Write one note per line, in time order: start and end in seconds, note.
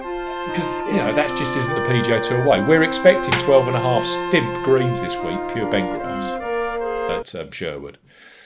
0.00 0.44 F4
0.00 2.49 F4
0.00 0.82 C5
0.00 1.66 A5
0.46 0.87 D#4
0.84 1.25 D4
0.84 2.49 D5
1.25 1.66 C4
1.67 2.50 A#3
1.67 3.30 G5
2.50 3.32 C4
2.50 3.10 E4
2.50 5.58 C5
3.10 6.38 F4
3.30 4.76 F3
3.30 4.73 A5
4.76 5.17 F4
4.76 7.22 F5
5.17 5.58 D#4
5.58 6.01 D4
5.58 5.98 A#4
5.98 6.42 C4
5.98 6.39 C5
6.38 7.23 A#3
6.38 6.79 A#4
6.38 6.79 D5
6.79 7.22 G#4
6.79 7.20 C5